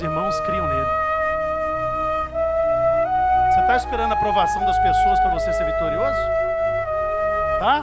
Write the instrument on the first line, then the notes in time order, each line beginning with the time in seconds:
flute
0.00 D#5
2.31 E5
3.04 F#5
3.83 G#5
4.58 F#5
5.34 E5
6.85 D#5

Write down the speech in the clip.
irmãos criam nele. Você está esperando a aprovação das pessoas para você ser vitorioso? Tá?